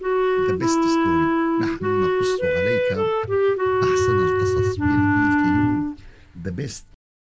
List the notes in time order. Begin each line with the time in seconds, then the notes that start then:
0.00 F#4
0.57 E4
1.79 F#4
2.38 B4
2.95 A4
3.27 G4
3.56 F#4
4.75 D4